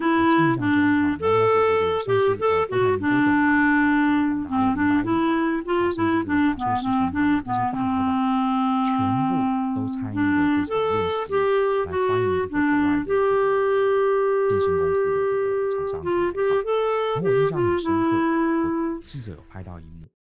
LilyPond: \new Staff \with { instrumentName = "clarinet" } { \time 4/4 \tempo 4 = 101 e'4 d'4 a'4. g'8 | a'8 fis'8 d'2~ d'8 c'8 | d'8 e'4 f'8 e'8 d'8 b8 c'8 | d'8 b8 c'2.~ |
c'4 d'4 a'4 g'4 | fis'4 d'4 g'2~ | g'2. f'8 g'8 | a'4 g'8 f'8 e'2 | }